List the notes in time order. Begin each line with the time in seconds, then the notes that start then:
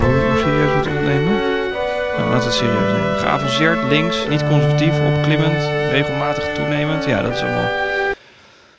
0.00 A3 A4 C5 E5
0.41 G4 B4
0.83 D4 F#4 A4 F#5
1.29 C#4
1.70 B3 B4 D5
2.13 A3
2.56 G3 E5
3.42 A3 A4 C#5
4.28 D3 D5 F#5
6.44 D4
6.83 C#4
7.28 B3 G4 G5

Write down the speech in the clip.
Hoe, hoe serieus moeten we dat nemen? Nou, laten we het serieus nemen. Geavanceerd, links, niet conservatief, opklimmend, regelmatig toenemend. Ja, dat is allemaal